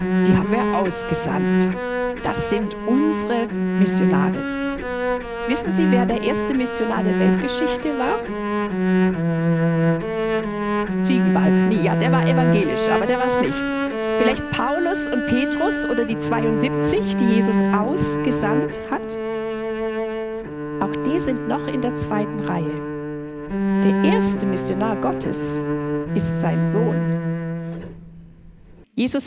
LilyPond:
\new Staff \with { instrumentName = "cello" } { \time 4/4 \tempo 4 = 69 fis8 gis8 ais8 fis8 b8 ais8 gis4 | fis4 cis'8 b8 ais8 fis8 gis8 ais8 | fis8 b8 ais8 gis8 fis8 e4 a8 | gis8 fis4 e4 a8 b8 cis'8 |
a8 d'2 d4 g8~ | g8 d4 a2 d8~ | d2. g4 | c4 d4 e2 | }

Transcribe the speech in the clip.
Die haben wir ausgesandt. Das sind unsere Missionare. Wissen Sie, wer der erste Missionar der Weltgeschichte war? Ziegenbalg. Nee, ja, der war evangelisch, aber der war es nicht. Vielleicht Paulus und Petrus oder die 72, die Jesus ausgesandt hat. Auch die sind noch in der zweiten Reihe. Der erste Missionar Gottes ist sein Sohn. Jesus